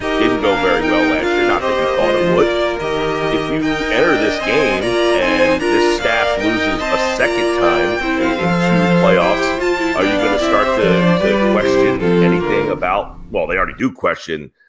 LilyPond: <<
  \new Staff \with { instrumentName = "violin" } { \time 4/4 \tempo 4 = 150 dis''4 f''4 g''4 f''4 | dis''2 d''4 dis''4~ | dis''4 g''2 gis''4 | ais''4 gis''4 ais''4 f''4 |
g''4 a''4 ais''4 g''4~ | g''8 f''2~ f''8 g''4 | a''4 g''8 f''8 e''4 d''4~ | d''4 c''4 a'4 ais'4 | }
  \new Staff \with { instrumentName = "violin" } { \time 4/4 ais'1 | c''2 ais'2~ | ais'4 dis''2. | d''4 c''4 ais'4 d''4 |
dis''2 d''2 | c''1~ | c''4 d''4. c''4. | b'4 g'4 f'2 | }
  \new Staff \with { instrumentName = "viola" } { \time 4/4 g'4 d'4 dis'4 f'4 | g'4 f'2 g'4~ | g'4 ais'2 c''4 | f'4 dis'4 f'4 ais'4~ |
ais'4 c''4 f'2 | e'4 a'2 g'4 | f'8 e'8 d'4 e'8 g'8 a'8 d'8 | g'8 f'8 e'4 c'4 ais4 | }
  \new Staff \with { instrumentName = "cello" } { \time 4/4 dis'4 ais4 dis'4 d'4 | c'8 ais8 gis8 f8 ais4 dis4~ | dis4 dis'4 d'4 c'4 | ais4 c'4 d'4 ais4 |
dis'4 c'4 ais2 | c'4 f2 e'4 | f'4 b4 c'4 f4 | g4 c4 f4 d4 | }
>>